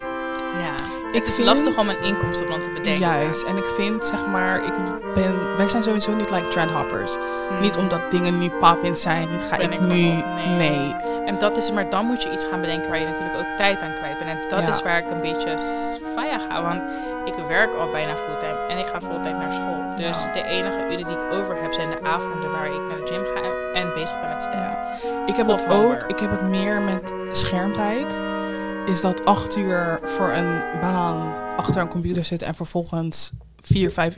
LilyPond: <<
  \new Staff \with { instrumentName = "flute" } { \time 4/4 \tempo 4 = 60 c''2. d''4 | ais'4 dis''2 d''4 | c''4 dis''4 f''2 | g''2. f''4 |
fis''2 f''4 fis''4 | e''4 dis''4 cis''4 dis''4 | f''4 fis''8 f''8 dis''4 cis''4 | dis''8 cis''8 b'4 ais'8 gis'4. | }
  \new Staff \with { instrumentName = "oboe" } { \time 4/4 g'4 a'2 ais'4 | f'4 ais'4 c''4 g'4~ | g'4 c''8 ais'8 c''4 ais'4~ | ais'1~ |
ais'4 b'2 ais'4 | gis'4 fis'8 gis'8 ais'4 b'4~ | b'4 ais'8 gis'8 fis'8 gis'8 ais'4~ | ais'4. gis'8 g'4 dis'4 | }
  \new Staff \with { instrumentName = "clarinet" } { \time 4/4 e'2 f'2 | d'4 g'4 f'2 | dis'8 d'8 c'16 d'16 dis'4. d'4 | dis'2. d'4 |
dis'4. fis'8 gis'4 cis'4 | b8 cis'8 dis'8 e'8 fis'2 | b4 cis'4 dis'8 f'8 fis'8 e'8 | dis'2 cis'8 b4. | }
  \new Staff \with { instrumentName = "bassoon" } { \time 4/4 c'4 a4 f4 ais4~ | ais8 a8 g4 a4 b4 | c'8 ais8 gis8 g8 gis8 f8 ais4 | dis2. ais4 |
dis'8 cis'8 b8 ais8 gis4 fis4 | gis8 ais8 b4 fis4 b4 | gis4 ais4 b4 fis4 | g4 gis4 dis4 gis,4 | }
>>